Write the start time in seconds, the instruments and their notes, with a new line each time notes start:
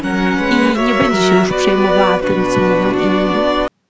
0.00 cello F#3, viola C#4, violin A#4 F#5
0.38 cello G#3, violin B4
0.74 cello A#3, viola F#4, violin C#5 E5
1.10 cello F#3, violin A#4
1.48 cello B3, violin B4 D5
2.20 cello B2, viola D4, violin F#4 B4
2.96 cello B3, violin D5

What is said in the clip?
I nie będzie się już przejmowała tym, co mówią inni.